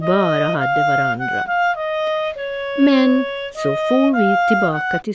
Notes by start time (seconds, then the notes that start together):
0.00 D#5
0.57 F5
1.17 F#5
1.47 F5
1.75 D#5
2.35 C#5
3.54 D#5
4.12 F5
4.71 F#5